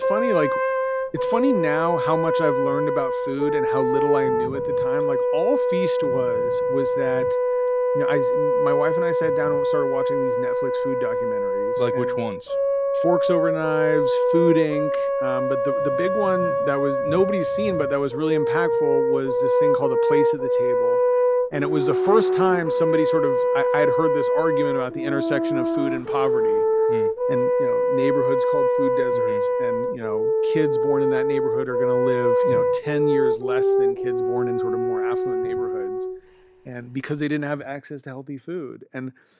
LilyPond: \new Staff \with { instrumentName = "horn" } { \time 4/4 \tempo 4 = 53 c''4 b'2 a'4 | b'1~ | b'2. cis''4 | b'4 cis''2. |
ais'4 b'8 ais'8 b'4 fis'4 | b'2 e'4 a'4 | b'2~ b'8 a'4. | b'4 a'8 g'8 fis'2 | }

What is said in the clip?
funny like. It's funny now how much I've learned about food and how little I knew at the time. Like all feast was was that, you know, I my wife and I sat down and started watching these Netflix food documentaries. Like which ones? Forks over knives, Food Inc. Um, but the the big one that was nobody's seen, but that was really impactful was this thing called a place at the table, and it was the first time somebody sort of I, I had heard this argument about the intersection of food and poverty, hmm. and you know neighborhoods called food mm-hmm. deserts, and you know kids born in that neighborhood are going to live you know hmm. ten years less than kids born in sort of more affluent neighborhoods, and because they didn't have access to healthy food, and